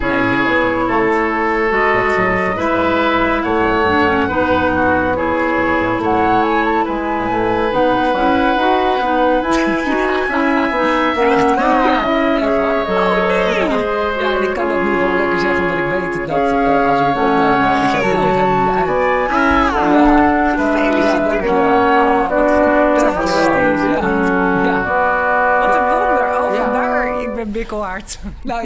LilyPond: <<
  \new Staff \with { instrumentName = "flute" } { \time 4/4 \tempo 4 = 70 cis''2 dis''4 e''4 | fis''2 cis''4 fis''8 gis''16 a''16 | gis''4 fis''2 gis''4~ | gis''4 fis''4 e''4 dis''4~ |
dis''8 cis''2~ cis''8 f''4 | fis''4 a''4 gis''4 fis''4 | e''4 fis''4 d''4 cis''8 b'8 | a'4 d''2. | }
  \new Staff \with { instrumentName = "oboe" } { \time 4/4 gis'4 a'2 b'4 | cis''4 b'8 fis'8 gis'4 cis''4 | b'1 | e''4. dis''4 cis''4. |
c''4 gis'2 cis''4~ | cis''2 d''8 e''8 a'4 | b'4 cis''4 fis'4 g'4 | fis'1 | }
  \new Staff \with { instrumentName = "clarinet" } { \time 4/4 e'2 fis'4 e'4~ | e'8 d'16 cis'16 dis'4 e'2~ | e'4 dis'8 e'8 fis'8 dis'8 e'8 fis'8 | e'8 dis'8 cis'8 dis'8 e'8 gis'8 a'4 |
gis'8 fis'8 f'2 gis'4 | cis'4 fis'4. e'8 d'4~ | d'4 cis'4 d'4 e'8 d'8 | cis'4 b2. | }
  \new Staff \with { instrumentName = "bassoon" } { \time 4/4 cis'8 b8 a4 gis8 fis8 gis4 | a4 b2 a4 | gis8 a8 b8 cis'8 dis'8 b8 e'8 dis'8 | cis'8 b8 ais8 c'8 cis'4 fis4 |
gis4 cis2 cis'4 | a8 gis8 fis4 b8 cis'8 d'4 | gis4 ais4 b4 e4 | fis4 b2. | }
>>